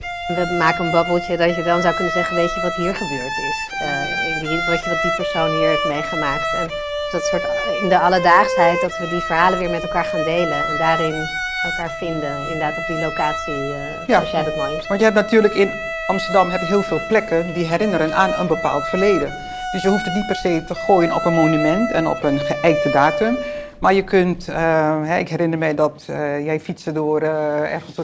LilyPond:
\new Staff \with { instrumentName = "violin" } { \time 4/4 \tempo 4 = 81 f''2 e''2 | a''4 g''4 f''8 e''8 d''4 | e''4 d''2 c''4 | e''4 dis''4 e''4 fis''4 |
e''2. dis''4 | e''1 | dis''4 e''4 fis''2 | e''2 d''2 | }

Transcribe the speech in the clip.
we maken een babbeltje, dat je dan zou kunnen zeggen, weet je wat hier gebeurd is? Uh, in die, wat, je, wat die persoon hier heeft meegemaakt. En dat soort, in de alledaagsheid, dat we die verhalen weer met elkaar gaan delen en daarin elkaar vinden, inderdaad op die locatie, uh, ja. zoals jij dat mooi omschrijft. Want je hebt natuurlijk in Amsterdam heb je heel veel plekken die herinneren aan een bepaald verleden. Dus je hoeft het niet per se te gooien op een monument en op een geëikte datum. Maar je kunt, uh, ik herinner mij dat uh, jij fietste door, uh, ergens door